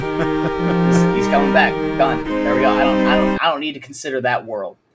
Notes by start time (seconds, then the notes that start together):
0.00 D#3 D#4 G4 A#4
0.58 F3
1.14 G3
1.69 D#3
2.24 G#3 C4 D#4 C5
2.82 G3